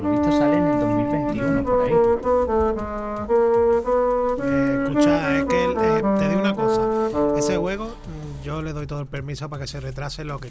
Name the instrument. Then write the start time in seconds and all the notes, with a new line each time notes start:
bassoon
0.00 D4
1.35 C#4
1.64 B3
1.89 A#3
2.22 B3
2.46 A3
2.75 G#3
3.27 A#3
3.83 B3
4.37 C#4
4.93 D4
5.21 C#4
5.45 B3
5.73 A3
6.01 G3
6.56 A3
7.11 D3